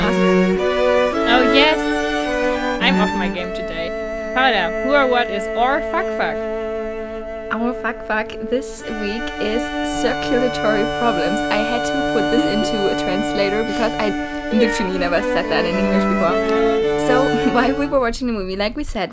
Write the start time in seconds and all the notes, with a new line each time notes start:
0.00 F#3 F#4 A#4 C#5
0.57 B3 B4 D5
1.10 C#4 E4 A4 E5
1.67 D4 F#5
2.24 B3 B4
2.53 G5
2.79 F#3 A4 A5
3.08 G3
3.34 A3 C#4 E5
8.79 D4 F#5
9.93 D3
14.03 D4
14.88 C#4
15.13 B3 B4
15.42 A3
15.71 G3 E5
16.24 A3 C#4 A4
16.81 D3 D4 F#5
17.39 C#4